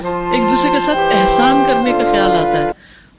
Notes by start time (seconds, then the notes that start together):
0.00 F3 F4 C5 A5
0.91 E3 G4 G5
1.82 D3 F4 F5
2.30 B4